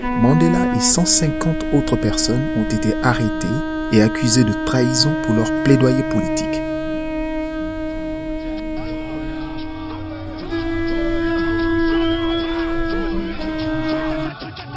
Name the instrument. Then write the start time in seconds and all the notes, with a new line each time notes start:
viola
0.00 B3
0.96 D#4
10.48 E4
13.38 D#4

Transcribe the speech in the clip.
Mandela et 150 autres personnes ont été arrêtées et accusées de trahison pour leur plaidoyer politique.